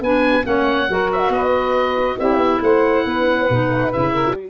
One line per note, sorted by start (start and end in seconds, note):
0.00 0.43 B3
0.00 0.43 D4
0.00 0.45 B4
0.00 0.45 G#5
0.43 0.88 A#3
0.43 0.86 C#4
0.43 0.88 C#5
0.43 1.11 F#5
0.88 1.28 F#3
0.88 2.20 F#4
0.88 1.32 A#4
1.11 1.32 E5
1.28 2.15 B3
1.28 2.16 B4
1.28 2.19 D#5
2.16 2.37 C4
2.16 3.50 E4
2.16 2.60 G4
2.16 2.62 E5
2.37 2.59 B3
2.62 3.05 A3
2.62 3.05 C5
2.62 3.92 F#5
3.05 3.48 B3
3.05 4.12 B4
3.49 3.92 B2
3.49 3.92 D#4
3.92 4.36 C#3
3.92 4.35 E4
3.92 4.36 E5
4.12 4.34 A#4